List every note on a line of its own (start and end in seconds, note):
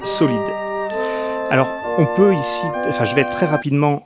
0.00 0.90 G3
0.00 0.91 G4
0.00 1.83 D#5
0.00 0.90 A#5
0.90 1.80 A3
0.90 1.82 C4
0.90 2.72 A5
1.82 2.73 A#3
1.82 3.62 F4
1.82 3.62 D5
2.73 3.62 B3
2.73 3.62 G5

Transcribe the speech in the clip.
solide. Alors, on peut ici, enfin je vais très rapidement